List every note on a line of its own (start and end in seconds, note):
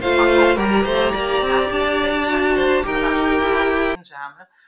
0.00 0.56 A3
0.00 0.57 F4
0.00 0.56 C5
0.00 0.58 F5
0.56 0.84 G3
0.56 2.27 G4
0.56 0.83 A#4
0.56 1.71 A#5
0.83 1.13 A3
0.83 1.11 C5
1.11 1.41 A#3
1.11 2.53 D5
1.41 1.69 C4
1.70 2.83 D4
1.70 2.85 A5
2.27 2.83 F#4
2.55 2.83 C5
2.83 3.40 D#4
2.83 3.95 G4
2.83 3.95 A#4
2.83 3.95 G5
3.40 3.95 E4